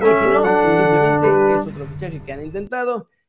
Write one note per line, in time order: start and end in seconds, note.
0.00 0.20 A3
0.00 0.44 C#4
0.00 1.24 A4
0.00 0.41 E5
0.23 0.43 G3
0.43 0.63 F#3
0.43 1.67 D4
0.43 1.22 F#5
0.63 0.83 E3
0.83 1.24 D3
1.22 1.65 G3
1.22 1.65 G4
1.22 1.63 B4